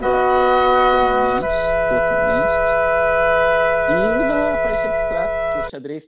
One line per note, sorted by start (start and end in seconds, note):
0.00 1.43 B3
0.00 1.43 F#4
0.00 1.41 D#5
0.00 1.40 F#5
1.40 5.70 E3
1.40 5.70 G#4
1.40 5.69 B4
1.40 5.69 E5